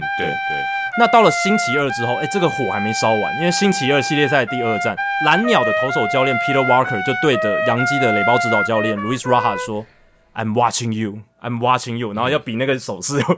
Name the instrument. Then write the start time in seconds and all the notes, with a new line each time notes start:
trumpet
0.00 G5
0.91 F5
1.88 G5
4.46 F5
4.96 G5
5.43 D#5
5.88 F5
6.83 F#5
7.32 D#5
7.77 F5
8.72 D#5
8.96 C#5
9.24 B4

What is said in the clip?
嗯，对对，那到了星期二之后，哎，这个火还没烧完，因为星期二系列赛第二战，蓝鸟的投手教练 Peter Walker 就对着洋基的垒包指导教练 Luis Raha 说：“I'm watching you, I'm watching you。”然后要比那个手势